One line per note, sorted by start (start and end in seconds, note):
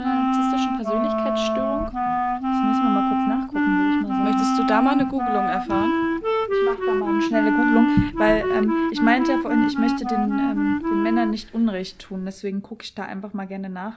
0.00 0.81 C4
0.82 1.90 A3
1.91 2.39 B3
2.39 3.47 C4
3.51 4.05 D4
4.05 5.13 C4
5.14 5.66 B3
5.66 6.20 E4
6.21 6.48 A4
6.48 6.75 G4
6.77 7.02 F#4
7.02 7.29 E4
7.29 8.11 D4
8.13 8.39 E4
8.39 8.64 F#4
8.64 8.91 E4
8.93 9.16 D4
9.16 9.43 E4
9.45 9.71 D4
9.71 9.99 C#4
10.01 10.26 B3
10.26 10.53 C#4
10.53 10.80 D4
10.80 11.34 E4